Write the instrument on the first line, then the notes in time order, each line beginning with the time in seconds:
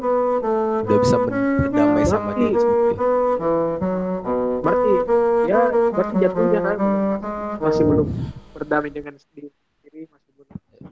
bassoon
0.00 B3
0.41 A3
0.85 B3
1.28 C#4
1.71 D4
2.10 G#3
2.52 A#3
2.97 B3
3.38 E3
3.79 F#3
4.23 B2
4.62 B3
5.06 A#3
5.51 B3
5.71 A#3
5.91 G#3
6.12 F#3
6.33 F3
6.77 G3
7.21 G#3
7.59 D#3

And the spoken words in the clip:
Udah bisa berdamai Ah, sama berarti- diri sendiri. Berarti ya berarti jatuhnya saya belum masih masih belum berdamai dengan diri sendiri masih belum